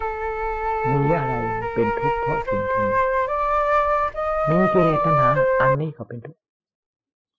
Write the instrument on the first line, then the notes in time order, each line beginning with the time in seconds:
flute
0.00 A4
1.61 A#4
2.46 C5
3.27 D5
4.14 D#5
4.93 D5
5.35 C5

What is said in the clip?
มีอะไรเป็นทุกข์เพราะสิ่งที่มีมีกิเลสตัณหา อันนี้ก็เป็นทุกข์